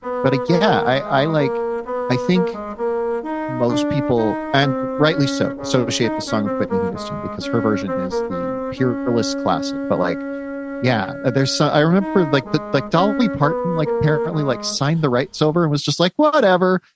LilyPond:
\new Staff \with { instrumentName = "bassoon" } { \time 4/4 \tempo 4 = 130 b4 ais4 gis4 ais4 | b4 ais8 gis8 ais4 dis'4 | d'4 dis'4 c'4 cis'4 | cis4 dis'8 cis'8 c'8 ais8 gis4 |
cis'4 c'8 ais8 c'4 cis'4~ | cis'1~ | cis'2 dis'4 gis4 | cis'4 b4 ais4 gis4 | }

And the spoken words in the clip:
but uh, yeah, I I like, I think most people and rightly so associate the song with Whitney Houston because her version is the purest classic. But like, yeah, uh, there's some, I remember like the like Dolly Parton like apparently like signed the rights over and was just like whatever